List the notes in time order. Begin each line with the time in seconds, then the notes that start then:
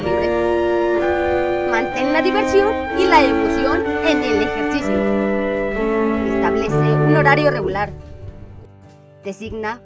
0.00 A#3 F4 D5 A#5
0.99 B3 G5
1.91 C4 D#4 C5
2.86 C#4 E4 A4
3.84 D4 F#5
4.80 G3 B4 E5
5.75 A3 C#4 A4
6.20 G4
6.67 D3 A3 F#4 D5